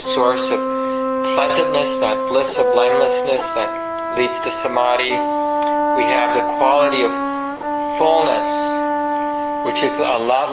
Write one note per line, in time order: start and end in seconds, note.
0.03 2.53 C4
2.53 3.38 B3
3.40 5.07 E4
5.07 6.75 D4
6.75 7.60 C#4
7.61 10.14 D4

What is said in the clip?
source of pleasantness that bliss of blamelessness that leads to samadhi. We have the quality of fullness, which is a lot